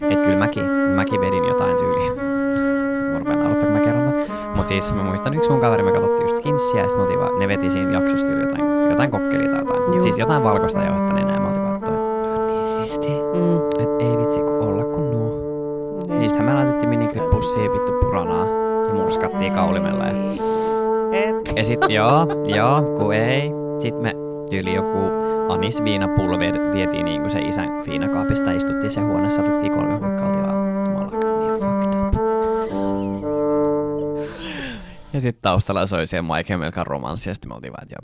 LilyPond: \new Staff \with { instrumentName = "bassoon" } { \time 4/4 \tempo 4 = 56 d'8 cis'8 b4 cis'4 d'4 | gis4 ais4 b4 cis'4 | d'8 cis'8 b8 a8 g4 a4 | d2. d'4 |
b4 a4 g4 a4 | d2. a4 | d'2 cis'4 d'4 | g4 a8 g8 a8 g,8 d4 | }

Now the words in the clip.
Että kyllä mäkin, mäkin vedin jotain tyyliä. Mä rupean naurattaa, kun mä kerron tämän. Mutta siis mä muistan yksi mun kaveri, me katsottiin just Kinssiä, ja sitten me oltiin vaan, ne veti siinä jaksossa jotain, jotain kokkelia tai jotain. Mut Juu. siis jotain valkoista jauhetta, niin näin me oltiin vaan, että toi, on niin siisti. Mm. Et ei vitsi, kun olla kun nuo. Niin. Niistähän me laitettiin minigrippussiin vittu puranaa ja murskattiin kaulimella. Ja, Et. ja sit joo, joo, kun ei. Sitten me tyyli joku anis viinapullo vie- vietiin niin kuin se isän viinakaapista, istuttiin se huoneessa, otettiin kolme huikkaa, oltiin vaan, "Vittu, me ollaan kyllä niin fucked up. ja sitten taustalla soi se Mike Melkan romanssi, ja sitten me oltiin vaan, että joo,